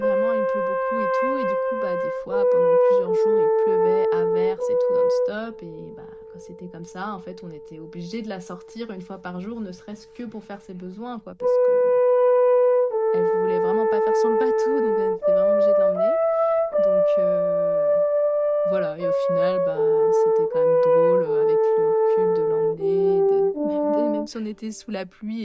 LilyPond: \new Staff \with { instrumentName = "horn" } { \time 4/4 \tempo 4 = 79 c''2. b'4 | a'2 b'4 a'4~ | a'1~ | a'2. b'4~ |
b'4 a'2. | d''4 e''4 d''2~ | d''4 cis''4 a'4 b'4 | a'2 g'4 d'4 | }